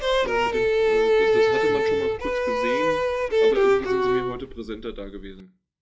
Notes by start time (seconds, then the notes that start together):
0.00 C5
0.26 A#4
0.52 A4
2.19 B4
3.30 A4
3.55 G4
3.85 F#4